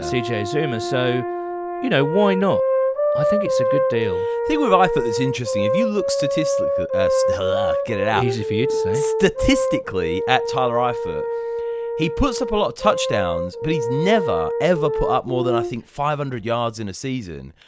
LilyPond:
\new Staff \with { instrumentName = "horn" } { \time 4/4 \tempo 4 = 122 f'1 | ais'4 c''4 d''4 c''4 | ais'2. c''4 | cis''2 c''4 cis''4 |
c''8 g'8 a'2 c''4 | ais'1~ | ais'2 c''4. ais'8~ | ais'2 a'4 f'4 | }